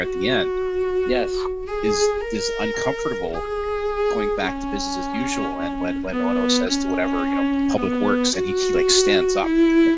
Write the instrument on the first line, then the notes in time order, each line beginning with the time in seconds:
viola
0.01 F#4
1.67 G#4
2.21 A#4
3.33 G#4
4.42 C#4
6.12 B3
6.67 C#4
7.77 B3
8.33 F#4
9.43 E4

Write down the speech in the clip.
at the end, yes, is is uncomfortable going back to business as usual. And when when Ono says to whatever you know public works, and he he like stands up and